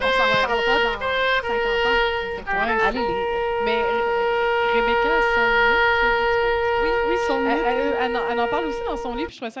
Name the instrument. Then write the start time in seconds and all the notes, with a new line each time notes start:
oboe
0.00 C5
0.47 A#4
1.00 C5
1.42 A#4
2.46 G4
2.67 A4
2.95 A#4